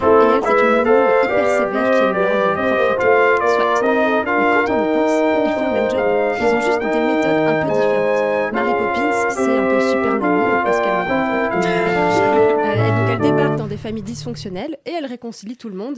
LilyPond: <<
  \new Staff \with { instrumentName = "trumpet" } { \time 4/4 \tempo 4 = 141 a'4 e''4 f''2 | dis''4 d''4 dis''4 f''4 | d''4 dis''4 f''4 g''4~ | g''2 f''2 |
g''2 gis''2 | f''2 e''2 | f''4 g''2 f''4~ | f''4 e''8 d''8 e''4 d''4 | }
  \new Staff \with { instrumentName = "horn" } { \time 4/4 e'4 b'4 c''4 d''4 | c''4 b'4 c''2 | ais'4. a'8 ais'2~ | ais'4 c''2 ais'4~ |
ais'2 c''2 | gis'4 ais'4 c''4. ais'8 | a'4 d''4 c''8 ais'8 a'4~ | a'2~ a'8 g'8 fis'4 | }
  \new Staff \with { instrumentName = "trombone" } { \time 4/4 c'4 e'4 a'4 g'4~ | g'2. f'4~ | f'4 dis'4 f'4 dis'4~ | dis'2. d'4 |
dis'1 | f'2 g'2 | f'2 e'2 | d'2 cis'4 a4 | }
  \new Staff \with { instrumentName = "tuba" } { \time 4/4 a4 gis4 a4 b4 | c'4 g4 c'8 ais8 a4 | ais4 c'4 d'4 dis'4~ | dis'8 d'8 c'8 ais8 gis4 ais4 |
dis'4 dis4 gis2 | cis'2 c'2 | d'8 c'8 ais4 c'4 f4~ | f8 g8 a4 a,4 d4 | }
>>